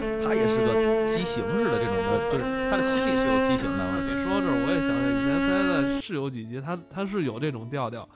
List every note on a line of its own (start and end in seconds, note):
0.00 1.19 A3
1.19 2.39 A#3
2.39 3.59 C4
3.60 6.00 C#4